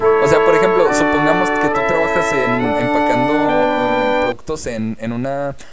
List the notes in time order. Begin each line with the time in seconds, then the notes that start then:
0.00 A3 E4 A4 C#5
0.84 D4 F#4 D5
1.72 C#4 E4 E5
2.59 D4 F#5
3.46 B3 B4 G5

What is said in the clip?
O sea, por ejemplo, supongamos que tú trabajas en empacando eh, productos en, en una,